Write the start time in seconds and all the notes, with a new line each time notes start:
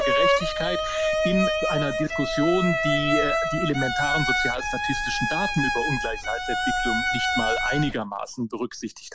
0.00 C#5
0.39 D#5
2.09 E5
3.73 F#5
4.58 G#5
6.23 F#5